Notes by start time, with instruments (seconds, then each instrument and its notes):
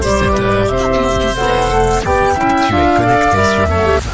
0.00 bassoon G3, clarinet G4, oboe C5, flute D5
0.32 oboe B4
0.68 bassoon C4, oboe C5, flute E5
1.35 bassoon B3, clarinet A4, flute F#5
1.69 bassoon A3
2.03 bassoon B3, clarinet G4, oboe D5, flute G5
2.33 bassoon C#4, clarinet E4, oboe E5
2.69 bassoon D4, clarinet F4, flute F5
3.01 clarinet A4, oboe D5
3.33 bassoon G3, clarinet A#4, flute E5
3.67 bassoon A3, clarinet A4, oboe C#5
3.85 clarinet G4